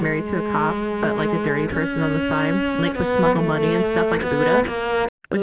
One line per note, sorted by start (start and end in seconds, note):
0.00 1.69 G#3
1.71 2.95 C#4
2.95 3.36 B3
3.36 4.20 A3
4.22 4.64 B3
4.67 5.09 A#3